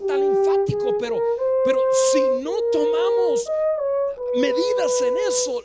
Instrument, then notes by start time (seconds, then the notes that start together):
horn
0.00 G4
0.67 G#4
1.03 A#4
1.38 C5
2.45 A#4
3.46 D#5
3.78 C#5
4.17 B4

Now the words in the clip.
tan enfático, pero, pero si no tomamos medidas en eso,